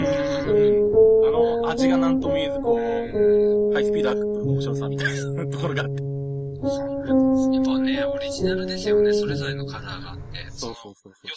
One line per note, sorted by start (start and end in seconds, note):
0.00 0.44 C#4
0.46 0.90 G#3
0.92 1.34 A3
1.34 1.77 A#3
1.77 2.21 C4
2.24 2.64 C#4
2.64 3.08 A#3
3.13 4.43 G#3
4.43 6.62 C#3
6.62 7.06 C#4
7.07 7.94 C4
7.94 8.38 C#4
8.40 8.84 F#3
8.84 9.27 G#3
9.27 9.71 C#3